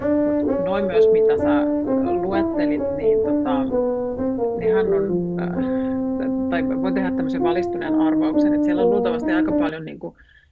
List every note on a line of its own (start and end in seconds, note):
0.00 0.46 D4
0.47 0.92 C#4
0.92 1.38 A3
1.38 1.85 D4
1.87 2.05 C4
2.05 2.28 F4
2.32 2.53 E4
2.53 2.77 D4
2.78 3.01 C#4
3.01 3.24 A3
3.24 3.44 D4
3.44 3.68 C4
3.70 4.17 B3
4.17 4.38 C4
4.38 4.61 A#3
4.61 4.84 A3
4.85 5.08 G3
5.08 5.54 F3
5.55 7.40 C4
7.40 7.84 F4
7.84 8.30 D#4
8.33 8.76 D4
8.76 9.21 A#3
9.21 9.44 D#4
9.49 9.69 D4